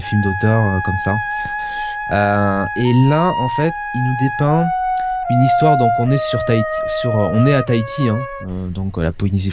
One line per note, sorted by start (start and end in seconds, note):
0.00 2.84 G#5
2.84 3.63 A#5
3.63 4.44 G#5
4.44 5.24 F#5
5.24 6.05 F5
6.05 7.66 D#5
7.66 8.47 C#5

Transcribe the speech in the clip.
films d'auteur comme ça. et là, en fait, il nous dépeint une histoire donc on est sur Tahiti sur on est à Tahiti hein, euh, donc la Polynésie